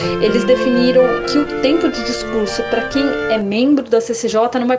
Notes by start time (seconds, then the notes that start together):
0.00 F3 F4 A4 C5
0.25 G3 A#4
0.49 A3 C5
0.74 F3
0.97 A#3 A#4 D5
1.22 C4 E5
1.45 D4 A4 F5
1.71 C4
1.91 A#3 D5
2.20 A3
2.42 A#3 A#4 G5
2.67 C4
2.91 D4 A4 F5